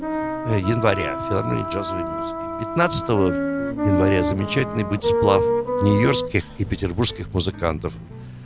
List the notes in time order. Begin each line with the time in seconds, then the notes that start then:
0.00 D#4
0.61 E4
3.11 C#4
3.75 D4
4.36 G#3
5.01 A#3
5.64 B3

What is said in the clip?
января в филармонии джазовой музыки. 15 января замечательный будет сплав нью-йоркских и петербургских музыкантов–